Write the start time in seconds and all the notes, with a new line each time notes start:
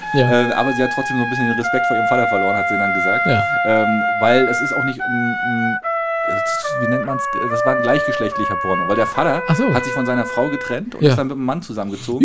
0.00 G#5
1.62 F5
4.98 F#5
5.83 E5
6.62 D5
7.08 C#5
7.50 D5
8.31 C#5
9.14 B4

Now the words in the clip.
Ja. Äh, aber sie hat trotzdem so ein bisschen den Respekt vor ihrem Vater verloren, hat sie dann gesagt. Ja. Ähm, weil es ist auch nicht ein, ein wie nennt man es? Das war ein gleichgeschlechtlicher Porno, weil der Vater so. hat sich von seiner Frau getrennt und Ja. ist dann mit einem Mann zusammengezogen.